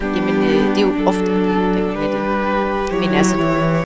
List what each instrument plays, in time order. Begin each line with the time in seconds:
0.00 cello G3, viola B3, violin D4 G4
0.93 cello F#3, viola D4, violin A4
1.93 cello G3, violin G4 B4
2.90 cello F#3, viola E4, violin C#5
3.37 cello E3